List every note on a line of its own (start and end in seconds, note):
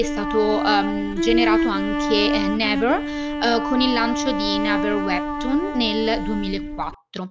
0.01 1.16 D4
1.16 1.73 E4
1.73 2.60 D4
2.60 2.87 C#4
2.87 6.90 D4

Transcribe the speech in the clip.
è stato um, generato anche eh, Never uh, con il lancio di Never Webtoon nel 2004.